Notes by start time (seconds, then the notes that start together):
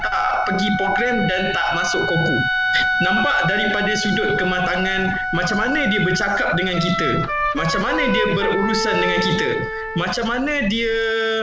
0.00 F#5
6.72 E5
7.27 D5
7.55 C#5
7.86 B4
8.39 A4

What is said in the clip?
tak pergi program dan tak masuk koku nampak daripada sudut kematangan macam mana dia bercakap dengan kita macam mana dia berurusan dengan kita? Macam mana dia